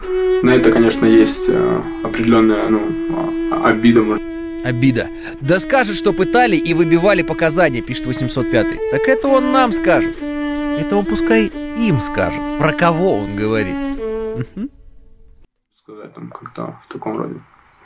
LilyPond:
\new Staff \with { instrumentName = "viola" } { \time 4/4 \tempo 4 = 133 fis'4 e'4 cis'4 fis'4 | e'1~ | e'1 | dis'4 e'2.~ |
e'4. dis'4 e'4 a'8~ | a'8 d'4 e'4 d'4.~ | d'8 e'4 d'2~ d'8~ | d'2 cis'4 a4 | }